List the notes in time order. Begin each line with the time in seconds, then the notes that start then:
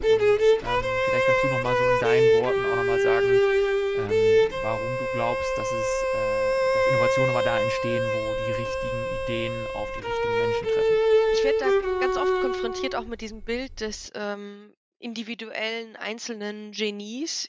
0.02 A4
0.19 G#4
0.39 A4
0.65 B4
0.82 C5
1.64 B4
2.02 A4
2.45 G4
4.08 A4
4.50 C5
10.01 A#4
10.63 A4
11.62 G4
11.83 F#4